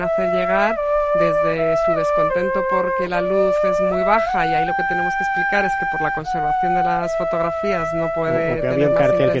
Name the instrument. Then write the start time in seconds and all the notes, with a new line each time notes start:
flute
0.00 E5
0.76 D5
1.57 E5
1.95 D5
2.29 C5
3.13 D5
3.90 E5
4.26 F#5
4.65 G5
6.23 F#5
7.00 E5
8.57 D5